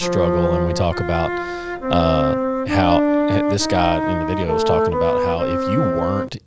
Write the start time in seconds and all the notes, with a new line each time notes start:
0.00 F3
0.90 F4
1.80 C4
2.67 D4
3.59 D#4
4.47 A3
4.91 B3
5.37 C4